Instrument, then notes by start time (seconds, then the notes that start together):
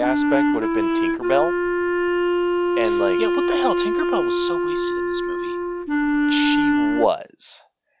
clarinet
0.00 D4
0.59 E4
1.19 F4
5.87 D4